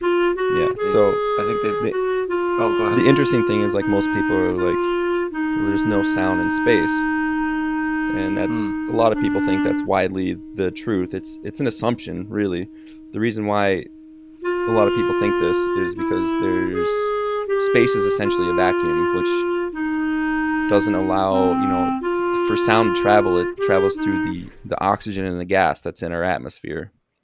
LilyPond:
\new Staff \with { instrumentName = "clarinet" } { \time 4/4 \tempo 4 = 79 f'8 fis'8 gis'4. fis'8 f'4~ | f'4 dis'4 f'4 dis'4~ | dis'1 | d'4 dis'2.~ |
dis'2. f'4~ | f'4 e'4 gis'4 g'4 | f'2 dis'2 | c'4 f'2 g'8 dis'8 | }